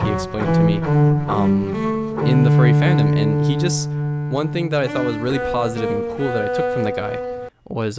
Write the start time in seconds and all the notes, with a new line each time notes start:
0.00 F#3
0.44 E3
0.85 D3
1.33 G3
1.73 A3
2.21 D3
4.85 D4
5.31 B3
5.75 A#3
6.18 B3